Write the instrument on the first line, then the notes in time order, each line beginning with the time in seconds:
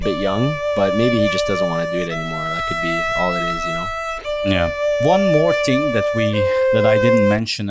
violin
0.02 D5
2.09 E5
4.23 D5
6.33 C5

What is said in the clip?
bit young, but maybe he just doesn't want to do it anymore. That could be all it is, you know. Yeah. One more thing that we that I didn't mention